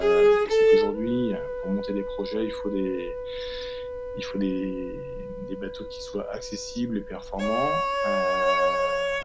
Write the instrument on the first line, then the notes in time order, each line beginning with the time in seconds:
violin
0.00 G#4
0.49 A4
0.93 B4
7.39 C#5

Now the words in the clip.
c'est qu'aujourd'hui, pour monter des projets, il faut des il faut des, des bateaux qui soient accessibles et performants. Euh,